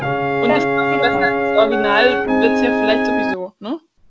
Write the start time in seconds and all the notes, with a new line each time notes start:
0.00 C#3 C#4 G#4 F5
1.13 C#4
1.70 F#5
2.25 C4 D#4 G#5